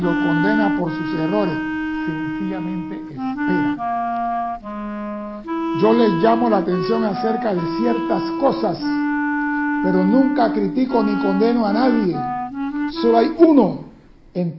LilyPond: \new Staff \with { instrumentName = "clarinet" } { \time 4/4 \tempo 4 = 144 d'2 dis'2~ | dis'2.~ dis'8 c'8 | d'4 ais2 gis4~ | gis4 e'2. |
fis'4 b4 e'2~ | e'4 d'2.~ | d'2 cis'2 | d'4 b4 cis'8 d'8 e'4 | }